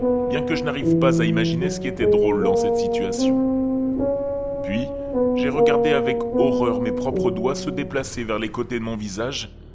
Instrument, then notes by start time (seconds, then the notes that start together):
tuba
0.00 B3
0.82 E3
1.59 F#3
2.00 G#3
2.41 A#3
3.18 C4
3.98 C#4
5.13 B3
5.55 A#3
6.32 B3
7.13 F#3